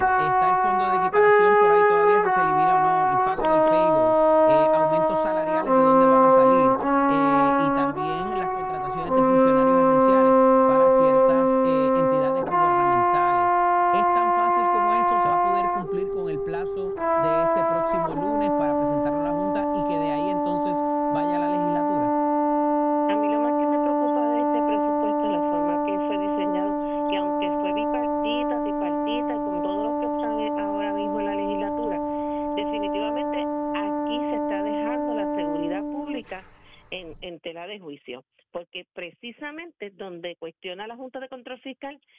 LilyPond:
\new Staff \with { instrumentName = "trombone" } { \time 4/4 \tempo 4 = 53 fis'4 gis'4 fis'4 dis'4~ | dis'4 c'4 cis'4 fis'4 | c'2. f'4~ | f'2 g'4 e'4 |
d'1~ | d'1~ | d'1~ | d'1 | }